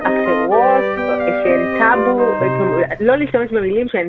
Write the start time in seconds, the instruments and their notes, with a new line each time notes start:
0.00 tuba C4, trombone D#4, horn G4, trumpet D#5
0.25 trombone F4, horn A4
0.49 tuba G3, trombone G4, horn B4, trumpet D5
0.96 tuba B3, horn D5, trumpet G5
1.19 trumpet F5
1.43 tuba C4, trumpet D#5
1.70 horn C5
1.90 tuba G3, trombone F4, horn B4, trumpet D5
2.16 trombone D#4, trumpet C5
2.39 tuba C3, horn G4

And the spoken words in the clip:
אחרות שהן טאבו, לא להשתמש במילים שהן